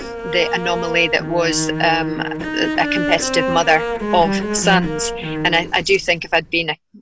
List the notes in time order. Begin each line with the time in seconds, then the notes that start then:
0.00 A#3
1.19 D#3
2.43 D#4
2.79 D4
3.21 C4
3.61 A#3
4.00 G#3
4.24 G3
4.42 G#3
4.63 F3
4.84 A#3
5.22 D#3